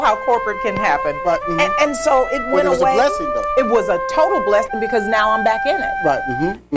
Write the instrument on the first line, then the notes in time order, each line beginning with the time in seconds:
flute
0.00 C5
1.40 D5
1.85 E5
2.82 D5
3.73 C5
4.68 G5